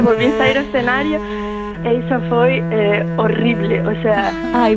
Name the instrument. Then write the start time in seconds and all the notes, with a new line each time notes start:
cello
0.00 A3
0.56 G#3
1.75 E3
4.14 E4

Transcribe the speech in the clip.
volvín sair ao escenario. E iso foi eh, horrible, o sea... Ai,